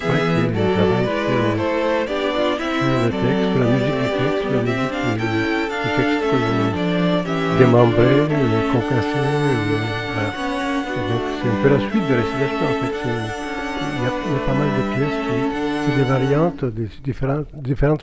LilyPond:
<<
  \new Staff \with { instrumentName = "violin" } { \time 4/4 \tempo 4 = 116 e''4 d''2 c''4 | d''4 e''4 d''2~ | d''4 e''8 f''8 g''4 f''4 | e''4 d''4 e''4 d''4 |
e''4 fis''2.~ | fis''2. e''4~ | e''4 fis''2. | e''2 fis''2 | }
  \new Staff \with { instrumentName = "violin" } { \time 4/4 gis'4 a'4 b'4 a'4 | g'8 f'8 e'4 a'4 g'4~ | g'2 a'2~ | a'2 g'4 f'4 |
a'1 | cis''4 fis'4 b'4 a'4~ | a'2. b'4~ | b'4 a'2. | }
  \new Staff \with { instrumentName = "viola" } { \time 4/4 b4 fis'4 e'2 | d'4 c'2 b8 c'8 | d'8 b8 c'8 d'8 e'4 d'4 | cis'4 d'4 cis'4 d'4 |
cis'4 d'2. | cis'4 d'2 cis'4~ | cis'4 d'2.~ | d'4 cis'4 d'4 cis'4 | }
  \new Staff \with { instrumentName = "cello" } { \time 4/4 e4 fis4 gis4 a4 | b4 c'4 fis4 g8 a8 | b8 g8 c'4 cis'4 d'4 | a8 g8 f4 e4 d4 |
a4 d'4 d4 d'8 cis'8 | b8 ais8 b8 a8 g4 a4~ | a4 d'4 cis'4 b8 a8 | g4 a4 d2 | }
>>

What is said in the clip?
quoi, qui est un travail sur, euh, sur le texte, sur la musique du texte, sur la musique des, du texte démembré, euh, concassé, euh, voilà. Et donc c'est un peu la suite de récitation en fait. Il y a, pas mal de pièces qui, c'est des variantes, des différentes, différentes